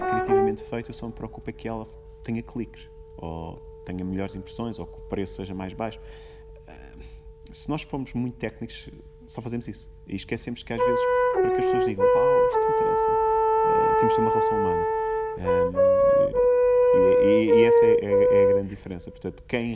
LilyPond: \new Staff \with { instrumentName = "horn" } { \time 4/4 \tempo 4 = 103 fis'8 g'8 a'2.~ | a'1~ | a'1~ | a'1~ |
a'2~ a'8 b'4 fis'8~ | fis'8 b'4 a'2~ a'8~ | a'2~ a'8 b'8 cis''4 | b'2 ais'4 b'4 | }